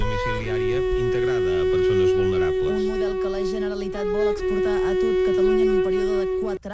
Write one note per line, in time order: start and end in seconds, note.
0.00 0.43 B4
0.44 3.93 F#4
3.93 4.37 G#4
4.39 6.57 F#4